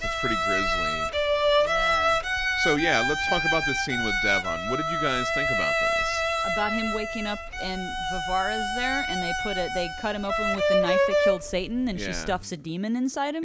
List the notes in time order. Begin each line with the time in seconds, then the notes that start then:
0.00 E5
1.12 D5
1.67 E5
2.23 F#5
2.77 G5
3.89 F#5
4.43 E5
7.52 F#5
10.29 E5
10.58 D5
10.85 C#5
11.10 D5